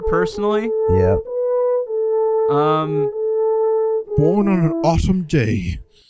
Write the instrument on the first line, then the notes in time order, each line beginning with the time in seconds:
horn
0.00 A4
0.33 G#4
0.61 A4
1.25 B4
1.86 A4
2.82 G#4
3.11 A4
4.07 G#4
4.39 E4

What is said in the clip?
personally? Yep. Um Born on an autumn day